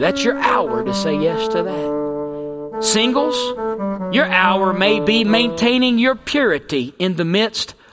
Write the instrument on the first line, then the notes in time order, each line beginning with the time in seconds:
bassoon
0.00 C#4
0.42 B3
0.65 A3
0.84 G3
1.25 A3
1.66 D3
2.70 A3
3.13 B3
3.55 A3
3.77 G3
3.98 F#3
4.41 G3
4.81 D3
5.24 E3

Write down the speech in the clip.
That's your hour to say yes to that. Singles, your hour may be maintaining your purity in the midst